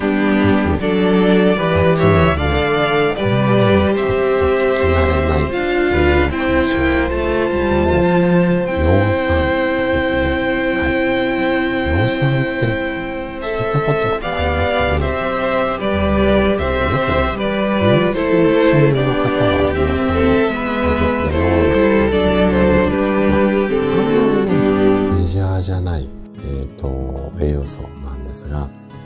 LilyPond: <<
  \new Staff \with { instrumentName = "violin" } { \time 4/4 \tempo 4 = 76 g'4 d''4. e''8 f''4 | d''4 e''2 f''4 | g''4 a''2 g''4~ | g''1~ |
g''4 e''4 f''4 e''4 | d''4 e''4 d''4 c''4 | d''4 e''2 c''4 | d''8 c''8 b'4 a'4 g'4 | }
  \new Staff \with { instrumentName = "violin" } { \time 4/4 d'4 a'4 b'8 cis''8 d''4 | b'4 c''2~ c''8 b'8 | c''1~ | c''1~ |
c''2 d''4 c''4 | b'4 c''4 b'4 a'4 | g'4. a'8 b'4 a'4~ | a'4 g'4. fis'8 d'4 | }
  \new Staff \with { instrumentName = "viola" } { \time 4/4 b4 d'4 g'4 a'4 | g'2. f'4 | e'4 f'2 e'4~ | e'1~ |
e'4 a'4 g'2~ | g'2~ g'8 f'8 e'4 | d'4 c'4 b4 e'4 | d'2 c'4 b4 | }
  \new Staff \with { instrumentName = "cello" } { \time 4/4 g4 fis4 e4 d4 | g4 c'2 d'4 | c'8 ais8 a8 g8 f4 c'4~ | c'1~ |
c'2 b4 c'4 | g4 c'4 g4 a4 | b4 c'4 gis4 a8 g8 | fis4 g4 d4 g,4 | }
>>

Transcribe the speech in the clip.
二つ目。二つ目はね、これもね、ちょっと聞き慣れない栄養かもしれないんですけれども、葉酸ですね。はい。葉酸って聞いたことありますかね？うんとね、よくね、妊娠中の方は葉酸大切だよ、なんていうふうに言われる。まあ、あんまりね、メジャーじゃない、えっ、ー、と、栄養素なんですが、